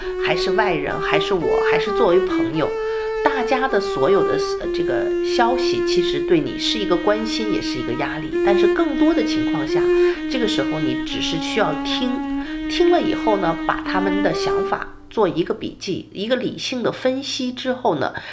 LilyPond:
\new Staff \with { instrumentName = "viola" } { \time 4/4 \tempo 4 = 130 fis'2 g'4 a'4 | g'8 fis'8 e'8 a'2~ a'8 | g'2 f'2~ | f'2 dis'2~ |
dis'2 f'4 dis'4~ | dis'4 f'4 dis'2 | cis'2. dis'4~ | dis'2 d'4 g'4 | }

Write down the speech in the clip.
还是外人，还是我，还是作为朋友，大家的所有的这个消息，其实对你是一个关心，也是一个压力。但是更多的情况下，这个时候你只是需要听，听了以后呢，把他们的想法做一个笔记，一个理性的分析之后呢，